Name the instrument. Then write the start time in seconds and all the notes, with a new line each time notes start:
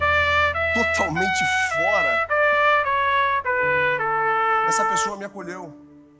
trumpet
0.00 D5
0.54 E5
1.15 F#5
1.70 E5
2.29 D5
2.84 C#5
3.44 B4
3.98 A4